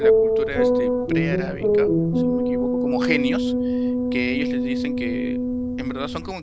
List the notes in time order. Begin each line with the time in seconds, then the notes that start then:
0.00 A3
0.56 B3
1.08 E3
1.30 F#3
1.61 G#3
1.86 E3
2.12 B3